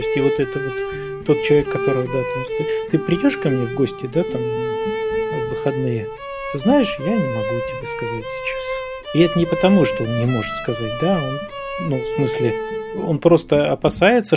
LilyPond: \new Staff \with { instrumentName = "violin" } { \time 4/4 \tempo 4 = 146 a'4 g'2 a'4 | g'4 b'4 a'4 g'4~ | g'2 a'2~ | a'2. cis''4 |
d''4 c''2 ais'4 | c''2 d''4 c''4~ | c''8 d''8 e''4 d''2 | cis''4 a'2. | }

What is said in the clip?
есть и вот это вот тот человек, которого, да, там, ты придешь ко мне в гости, да, там, в выходные, ты знаешь, я не могу тебе сказать сейчас. И это не потому, что он не может сказать да, он, ну, в смысле, он просто опасается,